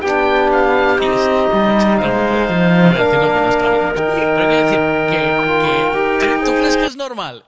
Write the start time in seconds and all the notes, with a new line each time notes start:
0.00 B3 D4 G4 G5
0.51 F5
0.97 C4 D#4 D#5
1.52 G3
1.97 G#3 C5 F5
2.48 F3
2.95 A#3 D4 A#4
3.94 D#3 D#4 G5
5.44 F4
5.92 D#4 G4
6.41 G#4 C5